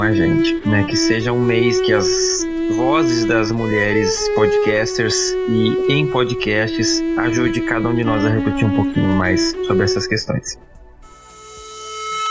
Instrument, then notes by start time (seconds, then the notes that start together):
viola
0.00 E4
0.64 D4
0.90 E4
1.19 F#4
2.38 E4
3.57 B4
3.89 A4
4.16 G#4
4.76 F#4
6.56 E4
8.04 D4
8.33 C#4
8.94 D4
9.23 E4
9.54 F#4